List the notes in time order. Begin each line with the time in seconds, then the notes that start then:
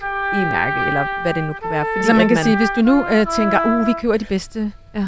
0.00 G4
1.61 A4
2.41 G4
2.84 F4
3.24 E4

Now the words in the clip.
E-mærke, eller hvad det nu kunne være. Fordi Altså man kan sige, hvis du nu øh, tænker, uh, vi køber de bedste. Ja. Ja.